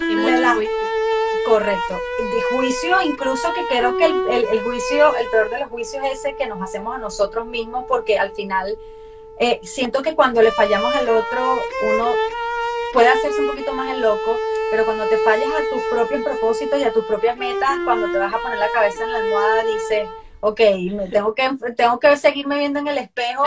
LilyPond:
\new Staff \with { instrumentName = "violin" } { \time 4/4 \tempo 4 = 95 e'4 a'4. ais'8 b'4~ | b'4 ais'4 fis'4 b'4~ | b'4 a'2.~ | a'1~ |
a'8 d''4 ais'4 c''8 a'8 ais'8~ | ais'8 a'8 gis'8 a'2~ a'8~ | a'2.~ a'8 g'8 | f'4 ais'4 a'2 | }